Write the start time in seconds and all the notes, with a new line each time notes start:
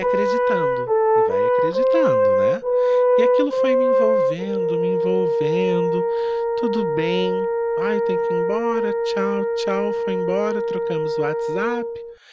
0.00 B4
0.87 A4
1.28 B4
1.72 C5
2.62 B4
3.49 C5
4.38 A#4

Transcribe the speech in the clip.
acreditando. E vai acreditando, né? E aquilo foi me envolvendo, me envolvendo. Tudo bem. Ai, tem que ir embora. Tchau, tchau. Foi embora. Trocamos o WhatsApp.